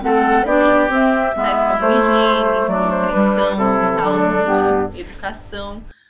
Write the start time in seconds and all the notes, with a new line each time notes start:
0.00 A3 C4 A4 F#5
0.44 B3 D4 G4 D5
0.89 C4 E5
1.34 G#3 B3 E4
1.79 A3 C5
2.67 F#3 D4 D5
2.90 C5
3.11 G3 B4
3.56 C3 E4 A4
3.80 F#3
3.92 E3
4.01 D3 F#3 D4
4.44 G2 B3 G4